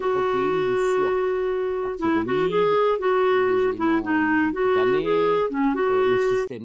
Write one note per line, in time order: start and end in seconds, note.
0.00 1.99 F#4
1.99 2.24 E4
2.25 2.49 F#4
2.49 2.98 G#4
2.98 3.73 F#4
3.77 4.02 E4
4.02 4.52 D#4
4.52 5.02 F#4
5.02 5.50 G#4
5.50 5.74 C#4
5.74 6.47 F#4